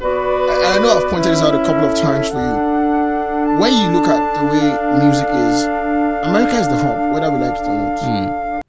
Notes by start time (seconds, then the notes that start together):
0.00 B3 F#4 B4 D5
1.13 C#4 E4 E5
1.73 A4
2.30 D4 F#5
3.45 A5
4.60 F5